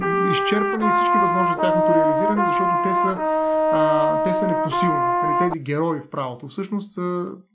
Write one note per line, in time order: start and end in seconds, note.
0.00 0.79 G4
0.79 1.57 F4
1.57 2.36 D#4
2.36 3.15 F4
3.16 4.70 D#4
4.70 5.49 F4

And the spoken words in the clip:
изчерпани и всички възможности за тяхното реализиране, защото те са а, те са непосилни. Нали, тези герои в правото всъщност са